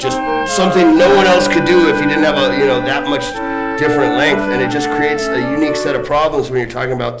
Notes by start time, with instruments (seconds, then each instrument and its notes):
0.00 bassoon C4, clarinet D#4, oboe C5, flute G5
0.25 bassoon A#3
0.46 bassoon G#3, clarinet G#4, flute F5
0.93 bassoon G3, clarinet D4, oboe B4, flute G5
2.85 bassoon B3
3.33 bassoon C#4, clarinet E4, oboe A4
3.80 clarinet D4, bassoon D4, flute F#5
4.24 bassoon G3, oboe B4, flute E5
4.48 flute F#5
4.62 flute G5
4.68 bassoon A3, oboe A4, flute F#5
5.15 clarinet C#4, flute E5
5.40 flute D5
5.62 bassoon D3, clarinet F#4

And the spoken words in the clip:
just something no one else could do if he didn't have a you know that much different length, and it just creates a unique set of problems when you're talking about